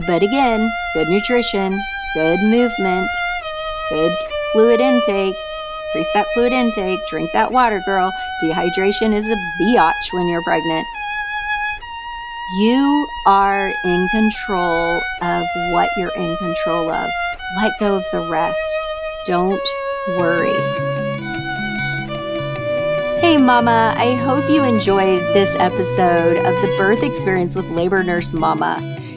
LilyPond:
\new Staff \with { instrumentName = "violin" } { \time 4/4 \tempo 4 = 70 f''2 g''4 f''4 | dis''4 d''4 dis''2~ | dis''8. fis''2 gis''4 ais''16~ | ais''8. gis''4 ais''2 gis''16~ |
gis''8. fis''4 f''4 dis''4 f''16~ | f''16 fis''8 dis''2 cis''4~ cis''16~ | cis''8. fis''4 d''2~ d''16 | cis''4 d''4 b'2 | }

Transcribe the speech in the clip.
but again, good nutrition, good movement, good fluid intake. Increase that fluid intake. Drink that water, girl. Dehydration is a biatch when you're pregnant. You are in control of what you're in control of. Let go of the rest. Don't worry. Hey, Mama, I hope you enjoyed this episode of the birth experience with Labor Nurse Mama.